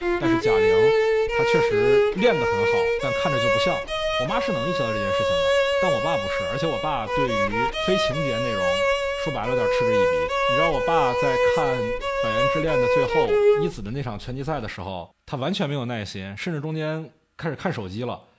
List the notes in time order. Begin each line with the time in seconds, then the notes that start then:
0.01 F4
0.22 E4
0.42 A4
1.27 A#4
1.70 G#4
2.17 A#4
2.99 C#5
3.87 D#5
4.27 C#5
7.06 B4
7.28 C#5
7.50 A#4
7.73 D#5
8.13 C#5
9.44 B4
10.28 C#5
10.71 B4
12.01 C#5
12.67 B4
13.08 A#4
13.27 G#4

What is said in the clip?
但是贾玲她确实练得很好，但看着就不像。我妈是能意识到这件事情的，但我爸不是。而且我爸对于非情节内容，说白了有点嗤之以鼻。你知道，我爸在看《百元之恋》的最后一子的那场拳击赛的时候，他完全没有耐心，甚至中间开始看手机了。